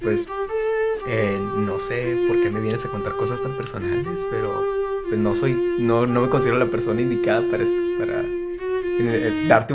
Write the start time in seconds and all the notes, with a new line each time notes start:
0.01 F4
0.27 G4
0.49 A4
0.99 G4
2.04 F4
2.52 G4
3.80 F4
4.04 G4
5.04 F4
6.08 G4
6.57 F4
8.59 F#4
8.82 F4
9.10 D#4